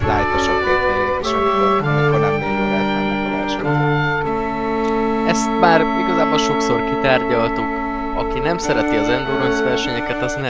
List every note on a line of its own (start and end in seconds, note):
0.00 0.30 D4
0.00 1.21 F#4
0.00 0.62 A4
0.00 1.20 D5
0.30 0.60 C#4
0.60 1.20 B3
0.60 1.22 B4
1.21 1.50 A3
1.21 1.80 G4
1.21 1.82 C#5
1.21 1.82 E5
1.50 1.80 G3
1.80 2.39 D3
1.80 2.41 A4
1.80 2.40 D5
1.80 2.11 F5
2.11 3.63 G5
2.39 3.60 G3
2.39 4.22 D4
2.39 3.61 A#4
3.62 4.23 D3
3.62 10.43 A4
3.62 4.24 F5
4.22 8.63 A3
4.22 8.61 C#4
4.22 8.62 E5
8.62 9.23 D4
8.62 9.25 D4
8.62 10.43 F#5
9.23 9.83 A3
9.23 9.86 C#4
9.83 10.43 D4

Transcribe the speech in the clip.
lightosabb hétvégék is, amikor, amikor nem négy órát mennek a versenyzők. Ezt már igazából sokszor kitárgyaltuk, aki nem szereti az endurance versenyeket, az ne